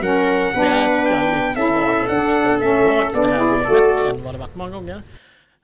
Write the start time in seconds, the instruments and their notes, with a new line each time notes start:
0.00 tuba F#3, saxophone C#4, viola A#4, trumpet F#5
0.53 tuba B3, saxophone D4, viola B4
1.05 trumpet G5
1.55 tuba C#4, saxophone E4, viola A4, trumpet E5
2.07 tuba D4, saxophone D4, trumpet F#5
2.60 tuba A3, saxophone C#4, trumpet E5
3.13 tuba B3, saxophone D4, trumpet D5
3.36 saxophone E4, viola G#4
3.63 tuba A3, saxophone F#4, viola A4